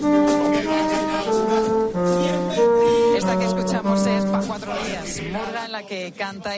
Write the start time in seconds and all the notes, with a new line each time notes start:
0.00 D4
0.63 D#4
1.24 A3
1.93 F3
2.55 A#3
3.20 F#3
3.82 G3